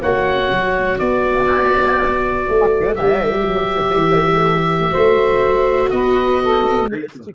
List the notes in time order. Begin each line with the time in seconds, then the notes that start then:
0.00 A#3 F#4 C#5 F#5
0.51 F#3
0.98 B3 B4 D5
2.48 A3
2.95 G3 G4 E5
3.46 F#3
3.94 E3
4.90 A3 F#4 C5
5.90 B3 B4 D#5
6.42 A4